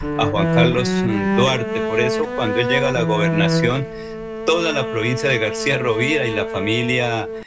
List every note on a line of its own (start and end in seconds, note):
0.01 0.35 D3
0.35 0.72 E3
0.76 1.09 F#3
1.09 1.46 G3
1.49 2.24 A3
2.24 2.94 B3
2.94 3.68 E3
3.71 7.42 A3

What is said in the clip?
a Juan Carlos mm, Duarte. Por eso cuando él llega a la gobernación, toda la provincia de García Rovira y la familia